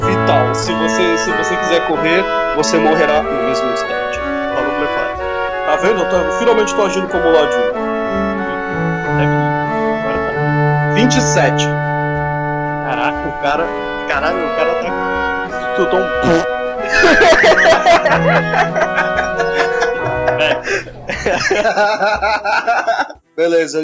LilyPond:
<<
  \new Staff \with { instrumentName = "clarinet" } { \time 4/4 \tempo 4 = 93 a'4 cis''4 dis''4 e''4 | cis''4 e''4 d''2 | cis''2. d''4 | e''4 fis''2 e''4 |
fis''1~ | fis''2 e''4 fis''4 | dis''2 e''4 dis''4 | cis''8 dis''16 e''16 dis''4 cis''8 b'4. | }
  \new Staff \with { instrumentName = "oboe" } { \time 4/4 e'4 a'2 b'4 | a'4 cis''2 b'4 | ais'8 gis'8 ais'2 fis'4 | a'1~ |
a'1~ | a'4 b'4 cis''4 ais'4 | fis'2 gis'4 dis'4 | gis'4 fis'2. | }
  \new Staff \with { instrumentName = "trombone" } { \time 4/4 cis'4 e'4 fis'4 e'4~ | e'8 fis'8 g'4 fis'2~ | fis'2 cis'4 b4 | cis'2 d'4. cis'8 |
d'1~ | d'2 cis'8 b8 cis'4 | b1~ | b2 ais4 dis'4 | }
  \new Staff \with { instrumentName = "double bass" } { \time 4/4 a,4 a4 gis8 fis8 gis4 | a4 ais4 b8 cis'8 d'8 e'8 | fis'4 fis2 b4 | a8 g8 fis8 e8 d4 a4 |
d1 | d'4 gis4 ais4 fis4 | b2 gis4 fis4 | e4 fis2 b,4 | }
>>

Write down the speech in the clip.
vital. Se você, se você quiser correr, você morrerá no mesmo instante. O blefar. Tá vendo? Eu, tô, finalmente tô agindo como ladino. Isso, certinho. Agora tá. 27. Caraca, O cara. Caralho, o cara tá. Escutou um. Beleza,